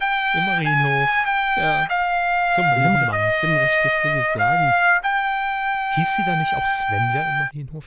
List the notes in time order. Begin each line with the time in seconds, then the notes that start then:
0.00 G5
0.64 G#5
1.25 G5
1.89 F5
3.11 D#5
4.38 F5
5.02 G5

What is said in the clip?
Im Marienhof. Ja. Zum Mann. sie haben recht, jetzt wo sie es sagen. Hieß sie da nicht auch Svenja in Marienhof?